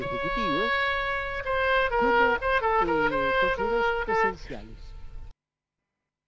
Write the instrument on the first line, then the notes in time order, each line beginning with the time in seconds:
oboe
0.00 C#5
1.44 C5
1.90 A#4
2.41 C5
2.61 A4
2.86 A#4
3.10 C5
3.57 A#4
4.07 A4